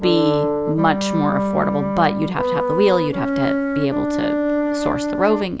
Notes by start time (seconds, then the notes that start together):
0.00 D3
0.76 G3
2.34 B3
3.11 C#4
3.89 D4